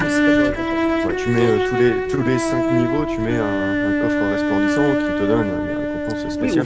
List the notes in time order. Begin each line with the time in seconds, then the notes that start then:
0.00 D4
0.55 E4
1.11 F#4
2.19 E4
3.28 D4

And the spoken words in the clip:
le système de récompense. Quoi. Bah, tu mets euh, tous les tous les cinq niveaux, tu mets un, un coffre resplendissant qui te donne des récompenses Oui, spéciales.